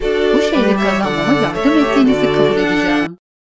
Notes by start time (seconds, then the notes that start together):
0.00 D4 F#4 A4 D5
0.51 G3 G4 B4
0.77 C#5 E5
1.02 D3 A4 D5 F#5
1.53 A3 C#5 E5
1.79 G4
2.03 D3 F#4 A4 D5
2.54 D4 F#5